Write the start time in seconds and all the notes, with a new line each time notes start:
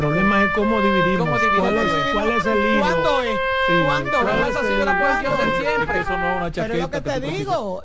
0.00 D5
0.60 C5
1.24 D5
1.62 D#5
2.23 D5
2.44 C5
2.83 B4
3.24 C5
4.04 D5
4.25 C5
4.46 B4
4.85 G4
5.23 C5
5.64 A#4
5.86 G#4
6.05 G4